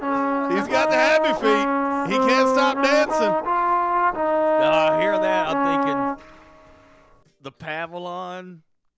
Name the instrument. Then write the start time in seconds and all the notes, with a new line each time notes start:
trombone
0.00 C#4
0.70 D#4
1.40 C#4
2.09 C4
2.73 C#4
3.09 D#4
3.45 F4
4.14 D#4
5.48 C#4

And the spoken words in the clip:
He's got the happy feet. He can't stop dancing. Uh, I hear that. I'm thinking the Pavilion.